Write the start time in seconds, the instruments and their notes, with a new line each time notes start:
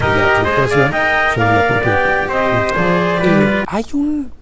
0.00 double bass D#4, cello G4, trumpet A#4, clarinet D#5
0.44 double bass G#3, cello G#4, trumpet C5
0.69 trumpet D5, clarinet F5
0.89 double bass D#4, cello A#4, trumpet D#5, clarinet G5
1.37 double bass A#3, trumpet D5, clarinet F5
1.83 double bass B3, cello G4, clarinet G5
2.28 double bass C4, trumpet C5, clarinet D#5
2.74 double bass F3, cello G#4, clarinet D5
3.17 double bass G3, cello G4, trumpet B4
3.44 cello F4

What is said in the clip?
la frustración sobre la propia autoridad. ¿no? Eh, hay un